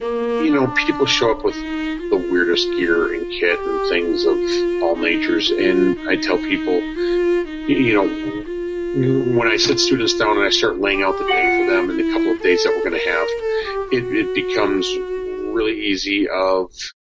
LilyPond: \new Staff \with { instrumentName = "viola" } { \time 4/4 \tempo 4 = 121 ais4 d'2 dis'4 | f'2. g'4 | f'2 dis'4 f'4 | dis'2 f'4 dis'4~ |
dis'4 f'2.~ | f'2 g'4 f'4 | e'4 a'4 ais'4 a'8 g'8 | fis'1 | }